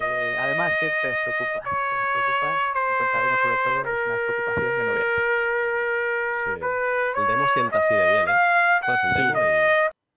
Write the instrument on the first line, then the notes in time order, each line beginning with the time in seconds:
trumpet
0.00 D#5
1.64 C#5
2.74 C5
3.85 A#4
6.61 B4
7.14 C#5
7.71 D#5
8.26 F5
8.82 F#5
9.34 D#5